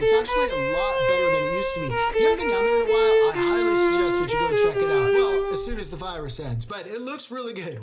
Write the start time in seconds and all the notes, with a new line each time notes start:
0.00 A4
0.27 B4
0.49 C5
1.89 A#4
2.13 A4
2.38 A#4
2.86 A4
3.34 F4
4.28 A#4
4.51 G#4
4.73 G4